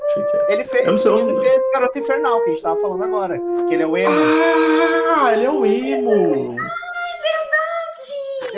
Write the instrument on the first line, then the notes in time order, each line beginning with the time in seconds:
horn
0.00 D5
0.67 C5
1.96 A#4
2.62 G#4
2.91 F#4
3.24 F4
3.87 A#4
5.17 G#4
5.50 G4
5.84 G#4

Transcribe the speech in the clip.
Achei que é. Ele fez, ele fez Garota Infernal, que a gente tava falando agora. Que ele é o emo. Ah, ele é o emo. Ah, é verdade.